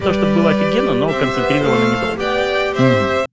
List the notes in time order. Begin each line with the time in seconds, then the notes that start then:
0.00 G3 G4 B4 D5
1.07 C4 C5 E5
1.33 B3
1.62 A3 A4 F5
2.16 B3 G4 D5 G5
2.72 C4 C5 E5